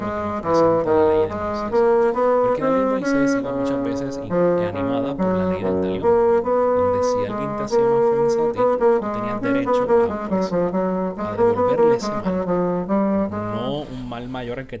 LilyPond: \new Staff \with { instrumentName = "bassoon" } { \time 4/4 \tempo 4 = 140 gis4 e4 dis4 gis4 | ais4 b4 c'4 cis'4 | cis2 f4 cis4 | fis4 fis,4 ais4 b4~ |
b4 gis4 ais2 | b8 ais8 gis4 cis'8 b8 ais8 gis8 | fis8 f8 fis4 gis8 ais8 b8 ais8 | gis8 fis8 f4 g4 gis4 | }